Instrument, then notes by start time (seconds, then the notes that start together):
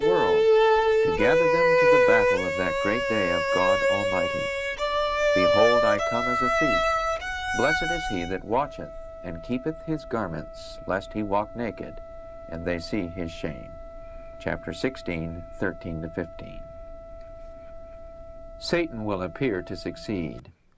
violin
0.00 A4
1.18 B4
2.37 C#5
4.77 D5
5.98 E5
7.20 F#5
8.40 E5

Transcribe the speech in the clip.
world, to gather them to the battle of that great day of God Almighty. Behold, I come as a thief. Blessed is he that watcheth, and keepeth his garments, lest he walk naked, and they see his shame. Chapter 16, 13 to 15. Satan will appear to succeed.